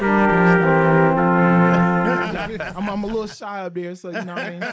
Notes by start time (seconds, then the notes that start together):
0.00 G3 D4 G4 A#4
0.31 F3
0.58 E3 C4
1.15 F3 F4 A4